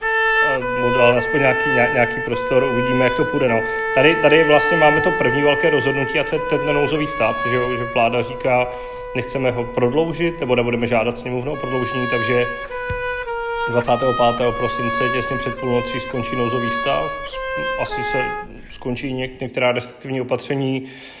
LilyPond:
\new Staff \with { instrumentName = "oboe" } { \time 4/4 \tempo 4 = 104 a'4 b'4 a'2 | b'2 a'2~ | a'2. b'4 | cis''2 b'2~ |
b'1 | cis''2 b'4 ais'4 | dis''4 cis''2 c''4 | cis''2 c''4 gis'4 | }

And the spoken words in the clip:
eh, mu dal aspoň nějaký, nějaký prostor, uvidíme, jak to půjde. No. Tady, tady vlastně máme to první velké rozhodnutí a to je ten nouzový stav, že, jo, že vláda říká, nechceme ho prodloužit, nebo nebudeme žádat sněmovnu o prodloužení, takže 25. prosince těsně před půlnocí skončí nouzový stav, asi se skončí něk- některá restriktivní opatření,